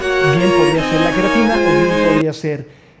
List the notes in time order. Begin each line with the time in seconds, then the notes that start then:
0.00 A#3 F#4 C#5 F#5
0.36 F4 A#5
0.75 C4 D#4 D#5 G#5
1.10 A#3 C#5
1.50 G#3 F4 C5
1.90 D#4